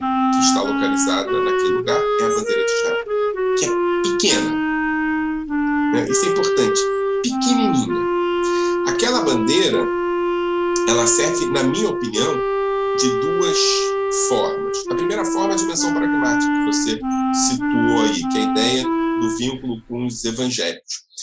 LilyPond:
\new Staff \with { instrumentName = "clarinet" } { \time 4/4 \tempo 4 = 99 c'4 cis'4 fis'4 gis'4 | ais'4 gis'8 fis'8 f'4 dis'4~ | dis'4 d'4 g'2 | c'4 f'2 e'4 |
f'1 | g'1~ | g'8 f'8 e'4 d'2 | c'4 d'4 c'4 e'4 | }